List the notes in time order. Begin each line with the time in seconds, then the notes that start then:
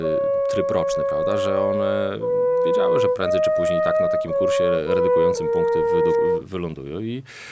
0.00 C#5
2.19 B4
3.19 D#5
4.27 C#5
4.85 B4
5.35 A#4